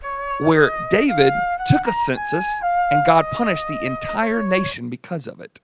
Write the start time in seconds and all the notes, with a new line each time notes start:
0.02 C#5
0.54 D#5
1.07 F5
1.57 F#5
1.84 A#5
2.15 G#5
2.61 F5
3.14 D#5
4.20 C#5